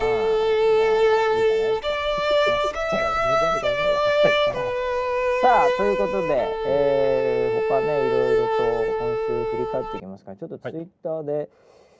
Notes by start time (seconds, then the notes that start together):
0.00 A4
1.82 D5
2.74 E5
3.62 D5
4.53 B4
6.38 A4